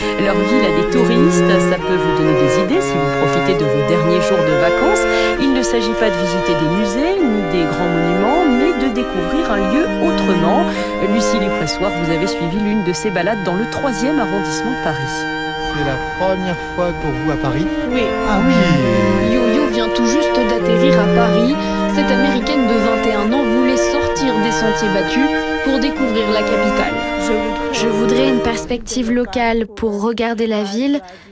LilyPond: <<
  \new Staff \with { instrumentName = "violin" } { \time 4/4 \tempo 4 = 67 c''4 cis''4 dis''4 f''4 | dis''4 f''4 d''2 | f''2 dis''2 | f''2 g''2~ |
g''1 | f''4 dis''4 d''4 c''8 d''8 | dis''8 g''8 f''4 d''4 g''4~ | g''4 f''2 dis''4 | }
  \new Staff \with { instrumentName = "violin" } { \time 4/4 gis'2 ais'8 c''8 cis''4 | c''2 ais'2 | g'2. ais'4 | c''4 ais'2.~ |
ais'1 | c''2 ais'4 gis'4 | ais'4 c''4 ais'2~ | ais'4 c''4 ais'2 | }
  \new Staff \with { instrumentName = "viola" } { \time 4/4 dis'4 f'4 fis'4 gis'4~ | gis'4 f'2. | d'2 dis'2~ | dis'4 d'4 dis'2~ |
dis'2.~ dis'8 d'8 | c'4 f'2. | dis'8 d'8 c'4 f'4 dis'4~ | dis'4. d'16 c'16 d'4 g'4 | }
  \new Staff \with { instrumentName = "cello" } { \time 4/4 gis4 f4 dis4 cis4 | gis4 a4 ais2 | b2 c'4 g4 | gis4 ais4 dis2~ |
dis2. dis'4 | a8 f8 g8 a8 ais4 f4 | g4 a4 ais4 dis4 | dis'4 gis4 ais4 dis4 | }
>>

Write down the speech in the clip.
leur ville à des touristes. Ça peut vous donner des idées si vous profitez de vos derniers jours de vacances. Il ne s'agit pas de visiter des musées ni des grands monuments, mais de découvrir un lieu autrement. Lucie Dupressoir, vous avez suivi l'une de ces balades dans le troisième arrondissement de Paris. C'est la première fois pour vous à Paris Oui. Ah oui Yo-Yo vient tout juste d'atterrir à Paris. Cette américaine de 21 ans voulait sortir des sentiers battus pour découvrir la capitale. Je voudrais, Je voudrais une perspective locale pour regarder la ville